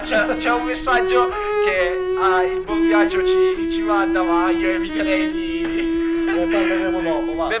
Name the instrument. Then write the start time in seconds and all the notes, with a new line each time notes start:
viola
0.02 D#4
0.87 F#4
1.31 G#4
1.76 F#4
2.69 E4
3.09 F#4
3.56 E4
4.88 D#4
5.32 E4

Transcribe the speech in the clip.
c'è, c'è un messaggio che ah, il buon viaggio ci, ci manda, ma io eviterei di. Ne parleremo dopo, va. Ne